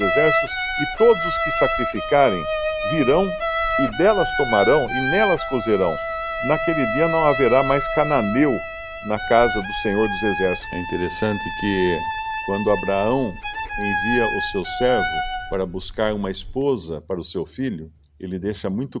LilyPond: \new Staff \with { instrumentName = "violin" } { \time 4/4 \tempo 4 = 123 e''4 fis''4 e''2 | dis''2. e''4 | fis''2 g''4 e''4~ | e''1~ |
e''2~ e''8. fis''4 gis''16~ | gis''4.~ gis''16 a''2~ a''16~ | a''2.~ a''8 gis''16 a''16 | gis''2 fis''2 | }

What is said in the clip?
Exércitos e todos os que sacrificarem virão e delas tomarão e nelas cozerão. Naquele dia não haverá mais cananeu na casa do Senhor dos Exércitos. É interessante que quando Abraão envia o seu servo para buscar uma esposa para o seu filho, ele deixa muito